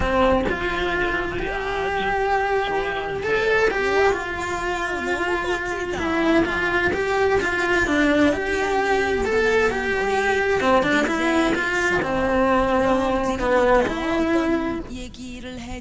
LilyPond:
\new Staff \with { instrumentName = "cello" } { \time 4/4 \tempo 4 = 130 c'4 f'2 g'4~ | g'2. a'4 | g'4 f'2.~ | f'4 e'4 f'4 g'4 |
f'4 d'4 g'2 | a'4 g'2 c'8 d'8 | e'4 f'4 c'2~ | c'4 b4 e'2 | }